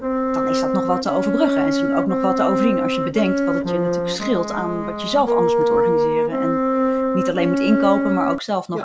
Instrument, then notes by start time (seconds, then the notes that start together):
bassoon
0.00 C4
1.03 C#4
2.07 C4
3.13 C#4
3.64 F3
4.19 G#3
5.25 A#3
6.30 C4
7.32 C#4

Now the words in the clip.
dan is dat nog wel te overbruggen. En is ook nog wel te overzien als je bedenkt wat het je natuurlijk scheelt aan wat je zelf anders moet organiseren. En niet alleen moet inkopen, maar ook zelf nog Ja.